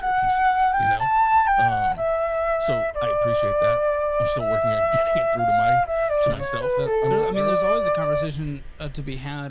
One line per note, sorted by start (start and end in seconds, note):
0.00 0.73 F#5
0.73 0.97 G5
0.98 1.47 A5
1.47 1.69 G5
1.69 1.93 F#5
1.96 2.94 E5
2.94 4.39 D5
4.39 5.37 E5
5.37 5.86 F5
5.86 6.09 E5
6.09 6.33 D5
6.38 6.61 C#5
6.61 6.85 B4
6.85 7.33 A4
7.33 8.31 D5